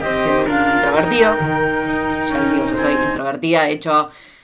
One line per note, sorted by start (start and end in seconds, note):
0.00 0.45 C4
0.00 0.45 G4
0.00 0.46 C5
0.00 0.46 D#5
0.45 0.91 D4
0.45 0.93 F4
0.45 2.72 A#4
0.45 0.94 F5
0.94 1.39 D#4
0.94 3.18 D#4
0.94 2.75 G5
1.40 1.85 D#3
1.85 2.29 D#4
2.29 2.75 C#4
2.72 3.18 C4
2.72 3.18 C5
2.72 3.18 G#5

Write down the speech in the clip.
siendo un introvertido. Ya les digo, yo soy introvertida, de hecho,